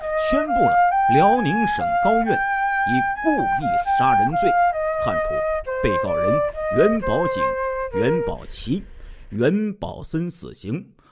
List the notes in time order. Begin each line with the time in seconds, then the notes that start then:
0.00 D#5
0.46 F5
0.90 G5
1.35 G#5
1.79 F5
2.25 G5
3.15 G#5
3.38 G5
3.61 F5
3.84 G5
4.31 F5
4.72 D#5
5.66 C5
6.06 D5
6.53 D#5
7.01 C5
7.90 A#4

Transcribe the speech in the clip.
宣布了辽宁省高院以故意杀人罪判处被告人袁宝景。元宝奇、元宝森死刑，